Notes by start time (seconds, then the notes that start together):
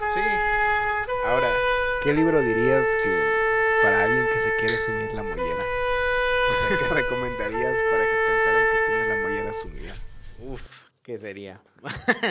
0.00 G#4
1.07 B4
2.15 A4
5.37 B4
7.52 A4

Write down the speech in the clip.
Sí. Ahora, ¿qué libro dirías que para alguien que se quiere sumir la mollera? O sea, ¿qué recomendarías para que pensaran que tienes la mollera sumida? Uf, ¿qué sería?